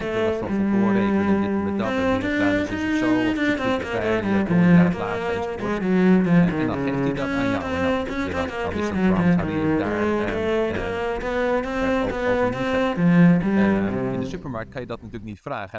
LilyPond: \new Staff \with { instrumentName = "cello" } { \time 4/4 \tempo 4 = 134 a4 g2. | c'4 d'4 dis'4. d'8 | c'8 ais8 a8 g8 f4 ais4~ | ais8 gis8 fis4 f8 dis8 cis4 |
cis'4 c'4 cis'8 c'8 ais8 gis8 | fis8 f8 dis4 gis4 a4 | ais4 b4 c'4 b4 | c'4 f4 g4 c4 | }